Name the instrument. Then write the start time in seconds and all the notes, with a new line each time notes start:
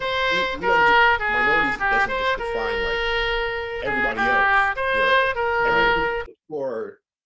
oboe
0.00 C5
0.62 A#4
1.19 G#4
1.79 G4
2.08 C5
2.38 A#4
3.85 G#4
4.16 G4
4.76 C5
5.35 A#4